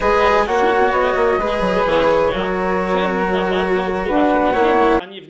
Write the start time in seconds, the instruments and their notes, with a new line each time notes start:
0.00 bassoon G#3, cello G#4, flute B4 D#5
0.46 bassoon A#3, cello F#4, flute C#5 F#5
0.91 bassoon B3, flute D#5
1.16 bassoon A#3
1.37 bassoon G#3, cello G#4, flute B4
1.60 bassoon F#3
1.85 bassoon E3, flute C#5
2.31 bassoon F#3, cello F#4, flute A#4
4.06 bassoon D4, flute B4 F#5
4.53 bassoon A#3, cello E4, flute C#5